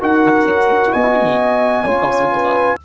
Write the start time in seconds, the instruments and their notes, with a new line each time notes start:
0.00 tuba D#4, trombone F#4, horn A#4, trumpet F#5
0.44 tuba C#4
0.92 tuba B3, horn D#5, trumpet G#5
1.84 tuba C#4, trombone F4, horn C#5
2.31 horn B4